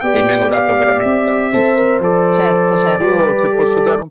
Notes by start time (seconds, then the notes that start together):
0.00 B3 G4 D5 G5
0.53 F5
0.99 C4 E5
1.51 A4 C5
1.75 A#4
1.99 F3 A4 D5
2.98 G3 G4 B4
3.52 A4